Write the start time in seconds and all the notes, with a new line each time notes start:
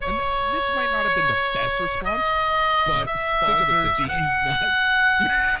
0.00 C#5
2.04 D#5
3.06 E5
4.07 F#5